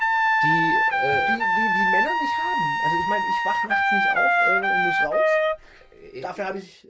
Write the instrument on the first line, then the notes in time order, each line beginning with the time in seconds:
trumpet
0.00 A5
0.91 G5
1.39 A5
2.06 A#5
3.69 G5
4.15 F5
4.62 G5
5.11 D#5